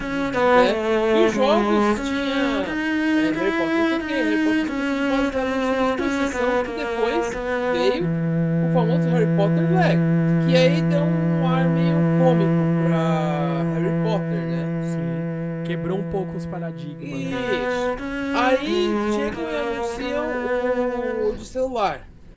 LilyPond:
\new Staff \with { instrumentName = "cello" } { \time 4/4 \tempo 4 = 90 cis'8 b8 a4 gis4 cis'4 | dis'4 e'4 dis'4 cis'4 | c'4 cis'8 b8 ais4 b4 | e1~ |
e1~ | e1~ | e2 b4 cis'4 | gis4 ais4 b2 | }